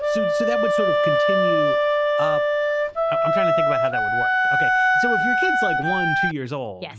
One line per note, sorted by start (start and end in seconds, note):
0.00 2.90 D5
2.95 3.91 E5
3.91 5.82 F#5
5.82 6.31 G5